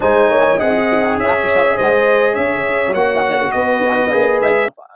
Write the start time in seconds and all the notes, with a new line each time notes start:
0.00 G#3 D#4 C5 G#5
0.29 A#3 C#5
0.56 C4 G#4 D#5 F#5
1.17 C#4 C#5 E5
1.76 G#3 C5 D#5
2.33 C#4 C#5 E5
2.94 A#3 F#4 F#5
3.51 B3 B4 D#5
4.10 A#3 G#4
4.41 G#3 E5